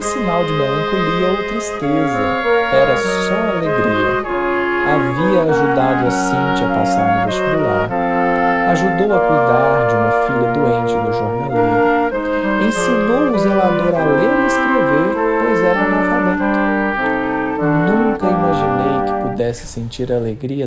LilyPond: <<
  \new Staff \with { instrumentName = "flute" } { \time 4/4 \tempo 4 = 99 dis''2. f''4~ | f''4 dis''2 cis''4~ | cis''4 fis''2 f''4 | dis''4 f''2 d''4~ |
d''4 ais'2 f''4 | c''4 d''2 c''4~ | c''2 d''4 c''8 ais'8 | a'2 g'2 | }
  \new Staff \with { instrumentName = "oboe" } { \time 4/4 c''2. cis''4~ | cis''2 c''4 gis'4~ | gis'4 fis'8 gis'8 ais'4. cis''8 | c''8 ais'8 a'2 f'4~ |
f'2. ais'4 | c''2 b'4 g'4~ | g'4 a'2 g'4~ | g'4 fis'4 d'2 | }
  \new Staff \with { instrumentName = "clarinet" } { \time 4/4 gis'1 | ais'2 gis'8 fis'8 f'4~ | f'8 dis'8 cis'2. | fis'4 c'2 ais4~ |
ais2. d'4 | dis'4 gis'4 g'8 f'8 e'4~ | e'2 d'2 | dis'4 d'8 c'8 ais2 | }
  \new Staff \with { instrumentName = "bassoon" } { \time 4/4 gis2. cis'8 c'8 | ais8 gis8 fis4 gis4 cis4 | cis'8 b8 ais8 gis8 fis2~ | fis4 f2 ais4~ |
ais4 ais,2 ais4 | gis8 g8 f4 g4 c4 | c'4 a4 fis4 g4 | c4 d4 g,2 | }
>>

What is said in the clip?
sinal de melancolia ou tristeza. Era só alegria. Havia ajudado a Cintia a passar no vestibular. Ajudou a cuidar de uma filha doente do jornaleiro. Ensinou o zelador a ler e escrever, pois era analfabeto. Nunca imaginei que pudesse sentir alegria